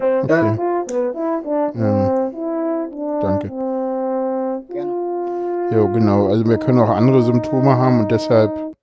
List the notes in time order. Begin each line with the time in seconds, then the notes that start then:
0.00 C4
0.28 E4
0.57 F4
0.87 B3
1.14 E4
1.45 D4
1.74 C4
2.32 E4
2.91 D4
3.47 C4
4.69 F4
6.41 D#4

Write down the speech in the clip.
Okay. Ähm, danke. Gerne. Ja, genau. Also wir können auch andere Symptome haben und deshalb,